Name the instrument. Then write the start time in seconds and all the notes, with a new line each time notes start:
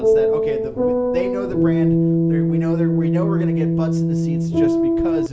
tuba
0.00 A3
0.76 B3
1.52 E3
4.53 E4